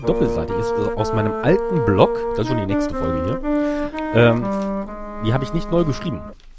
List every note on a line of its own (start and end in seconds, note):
0.02 0.47 A#2
0.47 0.96 A#3
0.97 1.45 A3
1.47 2.43 A#3
2.43 2.67 D#4
2.68 2.91 D4
2.91 3.40 C4
3.41 3.90 D4
3.92 4.40 D#4
4.40 4.86 G3
4.86 6.32 G#3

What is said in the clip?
doppelseitig, ist äh, aus meinem alten Blog, das ist schon die nächste Folge hier, ähm, die habe ich nicht neu geschrieben